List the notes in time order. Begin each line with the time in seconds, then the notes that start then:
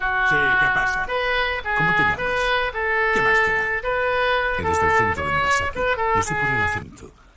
0.00 F#4
1.07 B4
1.64 G#4
2.17 B4
2.73 A4
3.83 B4
4.63 A4
5.16 C#5
5.75 B4
5.96 A4
6.26 G#4